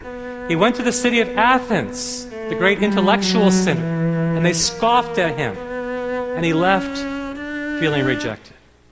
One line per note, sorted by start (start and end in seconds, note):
0.03 2.30 B3
2.30 2.76 A3
2.78 3.22 G3
3.22 3.68 F#3
3.68 4.60 E3
4.63 5.54 A#3
5.54 6.44 B3
6.44 7.36 C#4
7.36 8.28 D4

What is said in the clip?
He went to the city of Athens, the great intellectual center, and they scoffed at him, and he left feeling rejected.